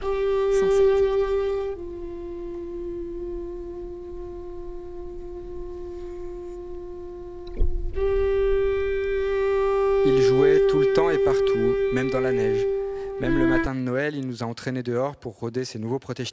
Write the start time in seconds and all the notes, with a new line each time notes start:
0.02 G4
1.74 F4
7.95 G4
13.24 E4